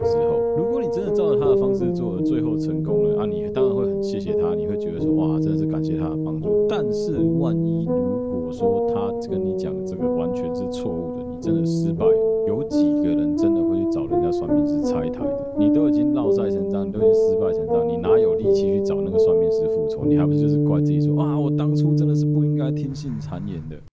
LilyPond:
\new Staff \with { instrumentName = "tuba" } { \time 4/4 \tempo 4 = 84 ais4. gis8 g8 f8 dis4 | gis4 g4 gis4 dis4~ | dis4 gis4 e4 b4 | ais4 fis4 b2 |
e8. a4 d'4 e'4 f'16~ | f'16 d'8 b8 cis'8 d'4 g4 a16~ | a8. ais8 a8 g4 a4~ a16 | d1 | }